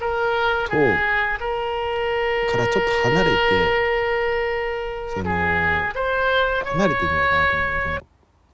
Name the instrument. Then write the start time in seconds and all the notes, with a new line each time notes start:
oboe
0.00 A#4
0.68 G#4
1.40 A#4
5.24 G#4
5.95 C5
6.64 C#5